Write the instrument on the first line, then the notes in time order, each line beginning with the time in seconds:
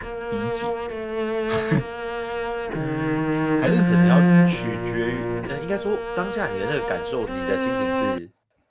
cello
0.02 A#3
0.90 A3
1.79 A#3
2.74 D#3
3.66 F3
4.52 A#2
5.46 A#3
7.27 C4